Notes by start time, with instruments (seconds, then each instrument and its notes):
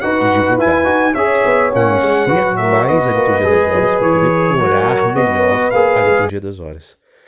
0.00 tuba D#4, trombone F#4, horn B4, trumpet F#5
0.57 tuba E4, trombone E4, trumpet G#5
0.84 tuba D#4, trombone F#4
1.14 tuba C#4, trombone G#4, horn C#5, trumpet E5
1.45 tuba B3
1.72 tuba A#3, trombone C#4, trumpet F#5
2.02 tuba G#3
2.26 trombone F#4, horn B4
2.32 tuba F#3
2.56 horn A#4, trumpet E5
2.85 tuba B3, horn B4, trumpet D#5
3.15 tuba A#3
3.43 tuba G#3, trombone G#4
3.74 tuba F#3
4.01 tuba E3, trumpet C#5
4.57 tuba F#3, trombone F#4, horn A#4
5.15 tuba B3, horn B4, trumpet D#5
5.70 tuba A#3, trombone G#4, trumpet F5
6.04 tuba G#3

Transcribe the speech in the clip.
e divulgá-la. Conhecer mais a liturgia das horas para poder orar melhor a liturgia das horas.